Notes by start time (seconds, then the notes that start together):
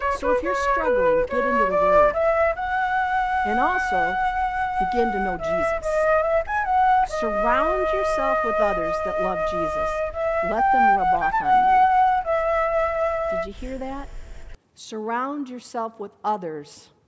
0.00 C#5
0.22 B4
0.43 C#5
0.83 B4
1.29 C#5
1.70 D5
2.13 E5
2.55 F#5
5.38 E5
5.81 D#5
6.22 E5
6.46 G#5
6.64 F#5
7.09 D#5
10.13 E5
10.55 G5
10.97 F#5
11.20 G5
11.31 A5
11.41 F#5
12.24 E5